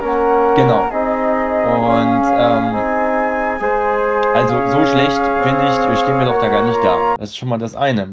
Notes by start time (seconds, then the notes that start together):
0.00 A#3 C#4 A#4 F#5
0.90 C4 D#4 G#4 D#5
1.80 C#4 F5
2.71 C4 D#4 G#5
3.60 G#3 G#4 C5
4.48 C#4 C#5 F5
5.38 C4
6.26 A#3 F#4 F#5
6.73 F4 A#5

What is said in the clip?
Genau. Und ähm, also so schlecht, finde ich, stehen wir doch da gar nicht da. Das ist schon mal das eine.